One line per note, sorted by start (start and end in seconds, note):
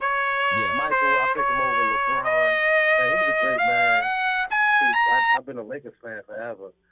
0.00 0.90 C#5
0.90 1.35 C5
1.36 2.24 C#5
2.24 3.57 D#5
3.57 4.01 F5
4.01 4.46 F#5
4.50 4.93 G#5
4.93 5.37 A#5